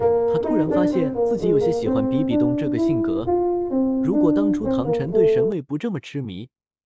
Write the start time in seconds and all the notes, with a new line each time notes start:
0.00 A#3
0.44 D#4
0.70 D4
0.92 C4
1.14 A#3
1.41 G#3
1.60 A#3
1.85 C4
2.30 D4
2.76 E4
3.26 F4
3.70 C4
4.12 D4
4.64 C4
4.84 A#3
5.12 A3